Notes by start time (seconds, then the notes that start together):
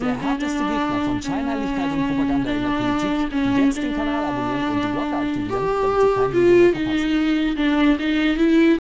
0.00 B3
0.21 C#4
0.39 D4
1.23 C#4
2.46 D4
3.31 C#4
3.75 D4
5.49 G4
6.33 F4
6.73 D#4
7.56 D4
7.99 D#4
8.37 E4